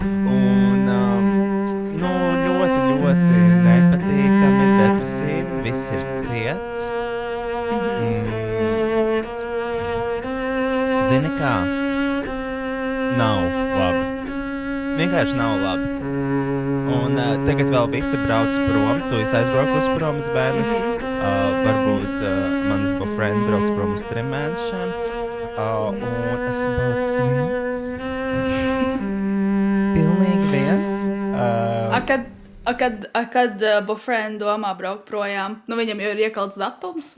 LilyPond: \new Staff \with { instrumentName = "cello" } { \time 4/4 \tempo 4 = 60 g2 c'4 f4 | g4 c4~ c16 ais4.~ ais16~ | ais16 a4 ais4 c'4 cis'8.~ | cis'16 c'2 cis'4.~ cis'16 |
cis2 cis'4 c'4 | ais4 c'4 cis'4 gis4 | ais2 b2 | c'4 g2. | }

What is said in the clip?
un um, nu, ļoti, ļoti nepatīkami, depresīvi. Viss ir ciet. Mhm. Mm, zini, kā? Nav labi. Vienkārši nav labi. Un uh, tagad vēl visi brauc prom. Tu esi aizbraukus prom uz mēnesi. Mm. -hmm. uh, varbūt mm -hmm. uh, mans boyfriend brauks prom uz trim mēnešiem. Uh, mm -hmm. Un esmu palicis viens. Pilnīgi viens. Uh, A, kad, a, kad, a, kad uh, Bofrēna domā braukt projām, nu viņam jau ir iekalts datums,